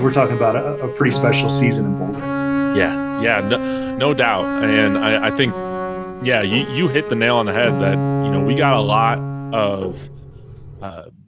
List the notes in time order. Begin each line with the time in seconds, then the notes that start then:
0.00 G#3
1.10 C#3
2.19 C#4
3.28 C4
4.34 C#4
5.43 F#3
6.56 G#3
7.64 C#3